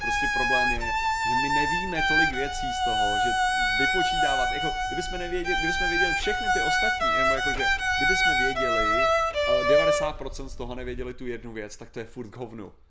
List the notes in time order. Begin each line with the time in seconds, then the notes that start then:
0.00 G#5
0.80 A5
1.94 G5
2.33 F#5
5.43 G5
6.23 F#5
7.00 E5
7.36 F#5
7.58 G5
7.78 F#5
8.55 E5
9.34 D5